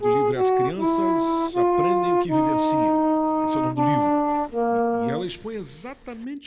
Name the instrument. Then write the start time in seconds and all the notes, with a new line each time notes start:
saxophone
0.00 G#4
0.33 F#4
0.75 E4
1.50 F4
2.25 D#4
3.73 D4
4.49 A#3